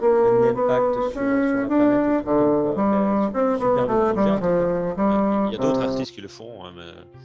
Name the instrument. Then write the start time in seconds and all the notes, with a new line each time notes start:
bassoon
0.00 A#3
0.54 B3
1.14 C#4
1.68 D4
2.24 D3
2.75 G3
3.33 C4
3.59 B3
3.86 A3
4.15 G3
4.40 F3
4.96 G3
5.56 C3